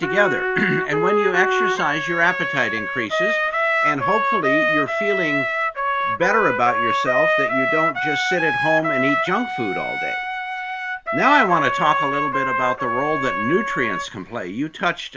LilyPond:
\new Staff \with { instrumentName = "trumpet" } { \time 4/4 \tempo 4 = 136 fis'2 gis'4 fis'4 | cis''2. dis''4 | e''4 cis''4 dis''4 e''4~ | e''4 cis''4 b'4 cis''4 |
dis''4 e''4 fis''4 gis''4 | e''4 fis''2.~ | fis''4 e''4 cis''2 | c''4 cis''2. | }